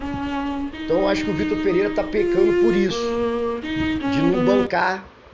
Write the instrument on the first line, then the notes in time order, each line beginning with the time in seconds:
viola
0.00 C#4
0.73 D#4
2.16 F4
2.90 A#3
3.63 D#4
4.01 C#4
4.32 B3